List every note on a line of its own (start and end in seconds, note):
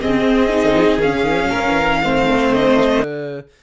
0.00 0.99 C4
0.00 0.49 C4
0.00 1.49 G#4
0.00 1.01 D#5
0.49 1.00 D#4
0.99 2.01 C#4
0.99 2.03 C#4
0.99 2.54 F5
1.49 2.00 A#4
2.03 3.04 A3
2.03 3.04 C4
2.03 3.04 C5
2.54 3.04 D#5